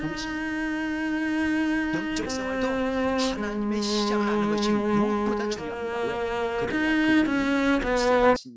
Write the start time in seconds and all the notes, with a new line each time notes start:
0.00 D#4
2.25 C4
3.36 G#3
5.57 A#3
6.70 D#4
7.25 C#4
7.82 B3